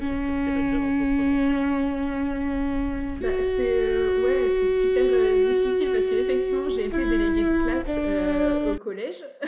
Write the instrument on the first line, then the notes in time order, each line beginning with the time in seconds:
viola
0.00 C#4
3.21 F#4
6.91 E4
7.86 D4